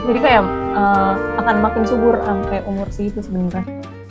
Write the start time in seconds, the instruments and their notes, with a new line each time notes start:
0.00 bassoon D#3, clarinet C4, oboe D#4, flute A4
0.44 flute G4
0.89 bassoon D3, clarinet A#3, oboe F4, flute A#4
1.73 bassoon D#3, flute G4
2.18 oboe D#4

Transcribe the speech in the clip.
jadi kayak eh, akan makin subur sampai umur segitu sebenarnya